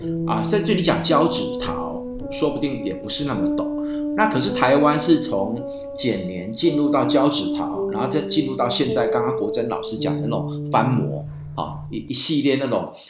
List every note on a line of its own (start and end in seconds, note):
0.00 1.08 E3
1.08 2.19 B3
2.20 3.31 C#4
3.34 4.45 D4
4.45 5.54 B3
5.54 6.64 C#4
6.64 7.73 D4
7.73 8.84 G3
8.85 9.96 A3
9.96 11.07 D3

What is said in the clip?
啊，甚至你讲交趾桃，说不定也不是那么懂。那可是台湾是从剪黏进入到交趾陶，然后再进入到现在刚刚国珍老师讲的那种翻模啊，一一系列那种